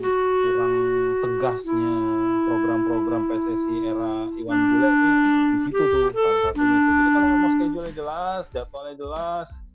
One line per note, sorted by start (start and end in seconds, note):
0.00 1.63 F#4
1.63 4.47 E4
4.47 5.70 D4
5.71 6.12 G4
6.13 6.54 A4
6.54 7.77 D4